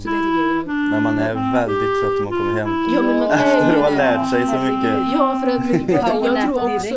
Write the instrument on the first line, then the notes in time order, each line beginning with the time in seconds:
clarinet
0.04 E4
0.65 D4
1.31 C4
1.65 G4
2.27 F4
2.61 E4
3.26 D4
3.95 C4
5.89 B3
6.04 A#3
6.18 C4
6.52 B3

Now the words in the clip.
Så det tycker jag Men man är väldigt trött när man kommer hem. Ja, men man Efter att ha lärt sig så mycket. Ja, för att, men, jag tror också direkt.